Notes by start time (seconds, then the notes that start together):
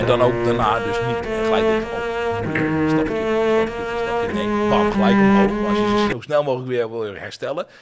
0.00 A#2
0.62 A#3
1.24 A3
1.82 A#3
2.45 D#3
3.08 A3
3.67 A#3
4.31 G#3
4.93 G3
5.49 G#3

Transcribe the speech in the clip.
en dan ook daarna dus niet gelijk denken van, oh, Stapje voor stapje voor stapje. Nee, bam, gelijk omhoog. Als je ze zo snel mogelijk weer wil herstellen,